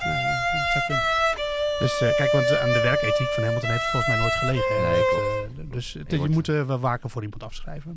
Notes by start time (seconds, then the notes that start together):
0.00 F5
0.89 E5
1.37 D5
3.62 E5
4.55 C5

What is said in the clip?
Ja, het zou kunnen. Dus eh, kijk, want aan de werkethiek van Hamilton heeft het volgens mij nooit gelegen. Hè? Nee, Dat, klopt. eh, dus het- Je wordt- moet eh, wel waken voor iemand afschrijven.